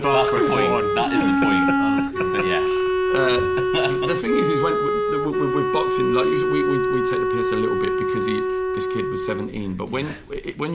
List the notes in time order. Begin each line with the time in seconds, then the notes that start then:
0.00 G#4
1.04 C#4
2.12 F#4
4.23 G#4
5.29 F#4